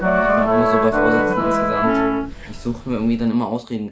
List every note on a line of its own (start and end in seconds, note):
0.00 0.23 F#3
0.00 1.14 A3
0.00 0.45 F#4
0.00 0.48 D5
0.26 0.45 G#3
0.45 0.90 A3
0.45 0.90 E4
0.45 0.93 C#5
0.90 1.35 D3
0.90 1.35 F#4
0.90 1.82 B4
1.14 1.25 G#3
1.26 1.36 F#3
1.35 1.79 E3
1.35 1.81 G#3
1.35 2.25 E4
1.79 2.24 A2
1.79 2.28 C#4
1.79 2.27 A4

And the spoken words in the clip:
geht mir auch immer so bei Vorsätzen insgesamt. Ich suche mir irgendwie dann immer Ausreden.